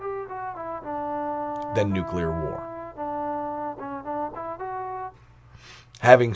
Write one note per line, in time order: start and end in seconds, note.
0.00 0.27 G4
0.28 0.55 F#4
0.55 0.82 E4
0.82 1.89 D4
1.89 2.95 E4
2.95 3.76 D4
3.79 4.04 C#4
4.04 4.31 D4
4.35 4.58 E4
4.58 5.13 F#4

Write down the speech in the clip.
than nuclear war. Having